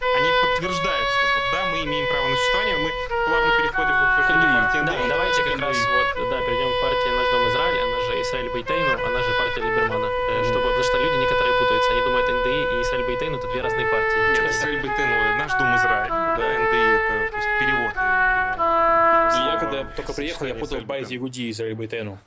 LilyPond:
\new Staff \with { instrumentName = "oboe" } { \time 4/4 \tempo 4 = 97 b'4 cis''2 b'4~ | b'4 ais'4 fis'2 | b'4 cis''4 b'2~ | b'2 c''8 b'4 a'8 |
b'1~ | b'2 a'2 | gis'4 fis'4 e'8 a'4. | gis'4 fis'4 e'2 | }